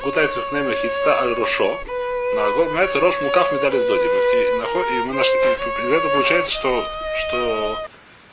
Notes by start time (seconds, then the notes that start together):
0.00 C#5
1.87 B4
2.82 C#5
3.70 B4
4.62 A#4
5.12 C5
5.57 C#5
6.52 D#5